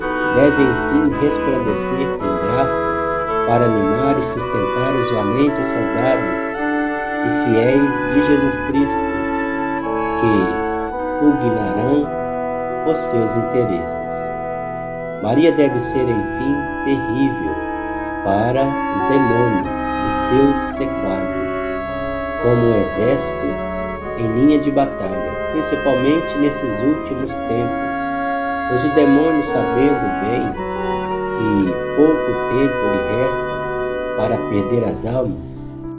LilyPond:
<<
  \new Staff \with { instrumentName = "flute" } { \time 4/4 \tempo 4 = 55 b'2. cis''4 | d''4 e''4 fis''4 gis''4 | a''4 gis''8 fis''4. e''4~ | e''2 gis''2~ |
gis''4 a''4 gis''4 e''4~ | e''2 dis''2~ | dis''4 f''2 fis''4 | ais''4 dis''2. | }
  \new Staff \with { instrumentName = "oboe" } { \time 4/4 fis'4 b4 e'2 | b'4 a'2 b'4 | a'4 cis''4 b'2~ | b'1~ |
b'4 cis''4 dis''4 cis''4~ | cis''2. c''4~ | c''4 cis''2. | b'8 ais'8 b'2. | }
  \new Staff \with { instrumentName = "clarinet" } { \time 4/4 dis'4 e'8 fis'8 gis'4 a'4 | fis'4 e'4 d'2 | e'2 dis'4 b4~ | b2 e'2~ |
e'2 dis'4 e'8 fis'8 | gis'1~ | gis'2. cis'4 | fis'1 | }
  \new Staff \with { instrumentName = "bassoon" } { \time 4/4 b8 a8 gis8 fis8 e4 a4 | b4 cis'4 d'4 b4 | cis'4 a4 b4 e4~ | e2 e'2 |
dis'4 cis'4 c'4 cis'4 | cis8 dis8 e8 fis8 gis2~ | gis4 cis'4. b8 ais8 gis8 | fis4 b2. | }
>>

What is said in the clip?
Devem, enfim, resplandecer em graça para animar e sustentar os valentes soldados e fiéis de Jesus Cristo, que pugnarão por seus interesses. Maria deve ser, enfim, terrível para o demônio e seus sequazes, como um exército em linha de batalha, principalmente nesses últimos tempos, pois o demônio, sabendo bem que pouco tempo lhe resta para perder as almas,